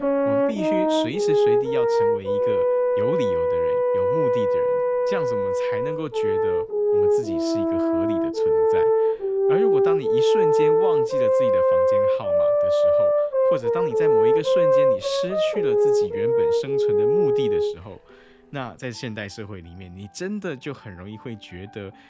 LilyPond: \new Staff \with { instrumentName = "horn" } { \time 4/4 \tempo 4 = 108 cis'4 dis'4 gis'4 ais'4 | b'1~ | b'2. a'4 | gis'4 e'2 a'4~ |
a'8 g'4. a'2 | c''2 d''2 | c''8 ais'8 a'4 c''4 cis''8 dis''8 | gis'4 ais'4 gis'2 | }